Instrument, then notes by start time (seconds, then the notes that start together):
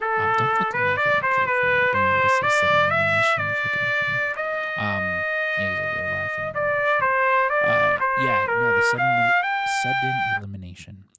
trumpet
0.00 A4
0.73 B4
0.97 D5
1.22 C5
1.46 B4
1.94 C5
2.42 D5
2.90 E5
3.38 D5
4.36 D#5
6.54 D5
7.01 C5
7.49 D5
7.99 C5
8.47 A#4
8.97 F5
9.42 G5